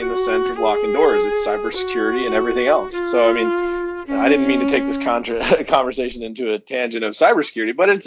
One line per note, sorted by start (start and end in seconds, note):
0.00 0.55 F#4
0.55 1.73 G#4
1.74 2.91 F#4
2.91 4.06 F4
4.06 5.24 C#4